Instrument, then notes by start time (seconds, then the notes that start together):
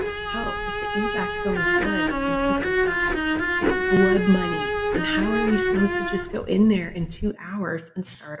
cello
0.00 G#4
1.56 F4
1.85 D#4
2.10 C#4
2.63 F#4
2.87 F4
3.14 D#4
3.39 F4
3.70 F#4
4.16 G#4
4.97 D#4
5.23 G#4
5.49 F#4
5.76 F4